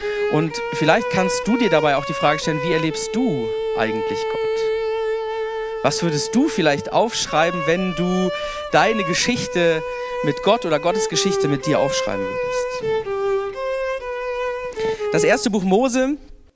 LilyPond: \new Staff \with { instrumentName = "violin" } { \time 4/4 \tempo 4 = 124 gis'4 ais'4 b'4 ais'4 | cis''4 b'4 a'2~ | a'1~ | a'2. cis''4 |
d''2 cis''4 b'4~ | b'2~ b'8 a'8 g'4 | c''4 b'4. a'8 g'4 | c''4 b'4. a'8 gis'4 | }